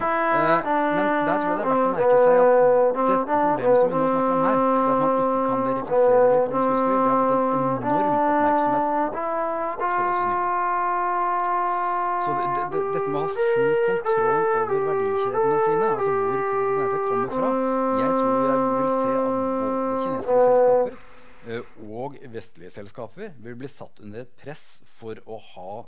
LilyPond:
\new Staff \with { instrumentName = "trombone" } { \time 4/4 \tempo 4 = 92 e'4 d'4. c'8 b4~ | b8 c'8 d'8 b8 c'2~ | c'4 b4 c'2 | d'2 e'4 f'4~ |
f'2.~ f'8 g'8~ | g'8 ais'4 a'4 g'4 a'8~ | a'8 g'2 c'4.~ | c'2. b4 | }